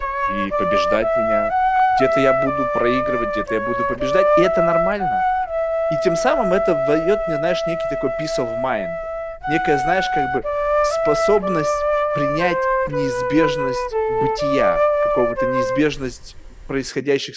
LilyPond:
\new Staff \with { instrumentName = "flute" } { \time 4/4 \tempo 4 = 121 cis''4 d''4 e''4 fis''4 | e''4 d''2 cis''4 | d''4 e''4 fis''4 e''4~ | e''1~ |
e''2. fis''4~ | fis''4 d''4 e''4 d''4~ | d''4 c''4 b'2 | a'4 d''2 c''4 | }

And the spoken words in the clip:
и побеждать меня. Где-то я буду проигрывать, где-то я буду побеждать, и это нормально. И тем самым это дает мне, знаешь, некий такой peace of mind. Некая, знаешь, как бы способность принять неизбежность бытия, какого-то неизбежность происходящих